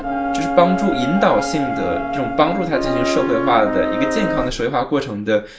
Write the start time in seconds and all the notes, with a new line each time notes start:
0.00 C#3 C#4 G#4 F5
2.70 C#4 F4 D#5
3.16 C#5
3.60 C4 D#4 D#5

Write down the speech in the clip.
就是帮助引导性的这种帮助他进行社会化的一个健康的社会化过程的